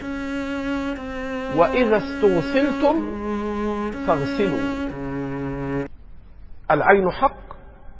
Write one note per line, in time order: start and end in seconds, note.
0.00 0.96 C#4
0.96 1.94 C4
1.96 2.95 C#4
2.95 3.93 G#3
3.93 4.90 C#4
4.90 5.87 C#3